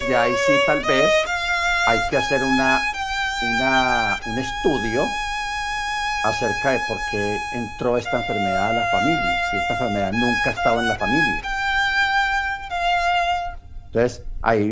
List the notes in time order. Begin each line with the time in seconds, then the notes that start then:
0.00 C#5
0.83 D#5
1.26 F5
2.12 G#5
2.93 G5
4.22 G#5
8.04 F5
10.12 G#5
10.56 F5
10.76 F#5
10.99 G#5
11.43 G5
12.69 F5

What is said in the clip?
ya ahí sí tal vez hay que hacer una, una, un estudio acerca de por qué entró esta enfermedad a la familia, si esta enfermedad nunca estaba en la familia. Entonces, ahí